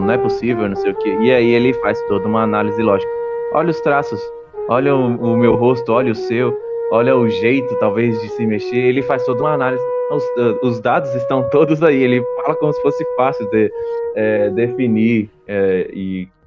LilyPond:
\new Staff \with { instrumentName = "horn" } { \time 4/4 \tempo 4 = 127 g'4 f'8 g'8 a'4 ais'4~ | ais'1~ | ais'4. gis'8 fis'4 b'4 | ais'8 gis'8 fis'8 gis'8 ais'2 |
b'4 ais'8 gis'8 fis'4 b'4~ | b'2. cis''4~ | cis''4 b'2.~ | b'4 ais'4 fis'2 | }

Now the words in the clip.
não é possível, não sei o quê. E aí ele faz toda uma análise lógica. Olha os traços, olha o, o meu rosto, olha o seu olha o jeito, talvez, de se mexer, ele faz toda uma análise. Os, os dados estão todos aí, ele fala como se fosse fácil de é, definir é, e